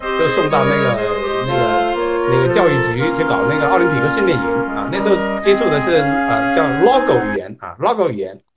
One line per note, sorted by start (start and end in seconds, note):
0.00 0.48 C4
0.00 0.23 G4
0.00 0.49 C5
0.00 1.47 D#5
0.23 0.48 G#4
0.49 0.98 G3
0.49 0.95 A#4
0.49 0.96 C#5
0.95 1.48 G#3
0.95 1.20 G#4
0.95 2.19 C5
1.20 1.45 G4
1.47 1.94 A3
1.47 2.94 F4
1.47 1.97 F5
1.94 2.43 A#3
1.94 2.43 C#5
2.22 2.47 A#4
2.43 2.93 F3
2.43 2.97 A4
2.43 2.68 C5
2.72 4.92 A#4
2.97 3.93 A#3
2.97 5.43 C#4
2.97 4.91 F4
3.93 4.41 A#2
4.41 4.66 A#3
4.66 4.91 G#3
4.91 5.42 G3
4.91 5.40 A#4
4.91 5.91 D#5
5.43 5.91 G#3
5.43 5.92 C4
5.43 7.36 G#4
5.91 6.36 C#3
5.91 6.88 C#4
5.91 6.65 F5
6.36 6.85 C#4
6.65 6.86 F#5
6.86 7.36 C4
6.86 7.36 D#4
6.86 7.11 G#5
7.11 7.24 F#5
7.25 7.36 G#5